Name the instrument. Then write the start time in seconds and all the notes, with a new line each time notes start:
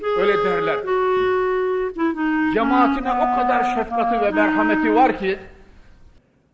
clarinet
0.00 G#4
0.83 F#4
1.95 E4
2.13 D#4
2.57 C#4
3.00 B3
3.87 A#3
4.29 D#4